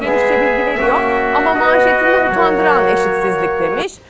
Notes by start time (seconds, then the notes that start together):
0.00 G#3 B3 G#4 E5
0.77 A#3 C#4 F#4
1.54 B3 D#5
2.29 F#3 A#3 C#5